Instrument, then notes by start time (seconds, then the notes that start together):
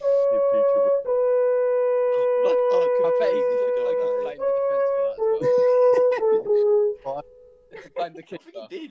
horn
0.00 C#5
1.04 B4
4.38 C#5
5.18 A4
5.40 B4
6.18 A4
6.45 G#4